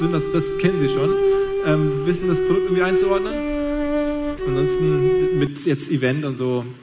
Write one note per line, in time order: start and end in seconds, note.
0.00 2.18 G4
2.19 3.28 F#4
3.28 4.37 D4
4.38 5.47 F#4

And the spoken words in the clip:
sind, das, das kennen sie schon, ähm, wissen das Produkt irgendwie einzuordnen. Ansonsten mit jetzt Event und so,